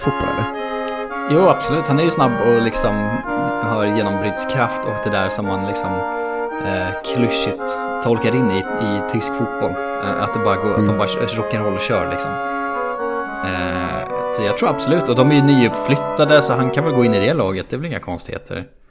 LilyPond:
<<
  \new Staff \with { instrumentName = "clarinet" } { \time 4/4 \tempo 4 = 111 cis''4 dis''4 f''2 | g''4 gis''4 f''4 g''4~ | g''4 gis''4 f''2 | g''4 dis''4 f''4 fis''4~ |
fis''4 f''2. | dis''2 f''2 | fis''4. e''8 d''4 e''4 | fis''4 e''4 fis''8 e''8 d''8 e''8 | }
  \new Staff \with { instrumentName = "saxophone" } { \time 4/4 gis'2 cis''2~ | cis''4 c''4 ais'2 | c''2 ais'2~ | ais'4 g'4 gis'4 ais'4 |
gis'2 cis''2~ | cis''4 c''4 cis''2~ | cis''2 b'4 a'8 g'8 | fis'4 b'4 fis'2 | }
  \new Staff \with { instrumentName = "trombone" } { \time 4/4 f'4 gis'2 ais'4~ | ais'4 dis'4 f'4 dis'4~ | dis'2 d'2 | dis'4 ais4 c'4 cis'4 |
dis'4 cis'4 gis'4 ais'4~ | ais'4 gis'2. | cis'4 fis'2 e'4 | d'2 cis'4 b4 | }
  \new Staff \with { instrumentName = "bassoon" } { \time 4/4 cis'4 c'4 cis'8 c'8 ais8 gis8 | g4 c'4 d'4 dis'4 | c'4 gis4 ais2 | dis'4 cis'4 c'4 ais4 |
c'4 cis'4. c'8 ais8 gis8 | fis4 gis4 cis4 cis'8 b8 | ais8 gis8 fis4 b4 cis'4 | d'4 gis4 ais4 b4 | }
>>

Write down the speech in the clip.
fotboll eller? Jo absolut, han är ju snabb och liksom har genombrytskraft och det där som man liksom eh, klyschigt tolkar in i, i tysk fotboll. Eh, att det bara går, att de bara rock'n'roll kör liksom. Eh, så jag tror absolut, och de är ju nyuppflyttade så han kan väl gå in i det laget, det är väl inga konstigheter.